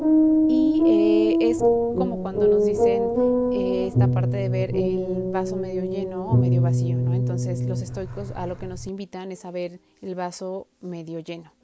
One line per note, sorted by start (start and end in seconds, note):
0.00 0.79 D#4
0.79 1.58 E4
1.60 1.94 A#3
1.94 2.34 F#3
2.35 2.75 G#3
2.78 3.14 A#3
3.14 3.93 B3
3.94 4.72 B2
4.72 6.29 F#3
6.31 7.88 B2